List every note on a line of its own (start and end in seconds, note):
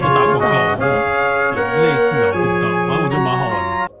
0.00 0.77 C#3
0.00 0.39 F4
0.00 0.79 G#4
0.00 0.38 C#5
0.39 0.78 F#4
0.39 0.79 D#5
0.77 1.55 C#4
0.77 1.56 G#4
0.77 3.87 C#5
0.77 1.55 F5
1.55 2.33 A#3
1.55 2.34 A#4
1.55 2.31 F#5
2.31 3.11 F3
2.31 3.11 G#4
2.31 3.09 G#5
3.10 3.87 F#3
3.10 3.50 F#4
3.10 3.87 A#5
3.50 3.87 F4